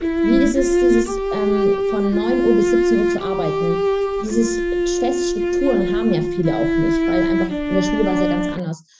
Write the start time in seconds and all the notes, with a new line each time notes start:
0.00 E4
0.54 F4
1.06 G4
2.12 F4
3.19 G4
4.30 F4
6.43 E4
7.50 D4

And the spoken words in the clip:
Wie ist es, dieses ähm, von 9 Uhr bis 17 Uhr zu arbeiten? Dieses feste Strukturen haben ja viele auch nicht, weil einfach in der Schule war es ja ganz anders.